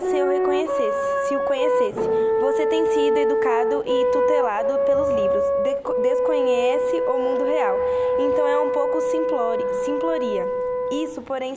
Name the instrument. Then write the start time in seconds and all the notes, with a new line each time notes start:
horn
0.01 F#4
0.65 C#5
1.57 B4
1.95 A4
3.85 B4
4.54 C#5
5.84 B4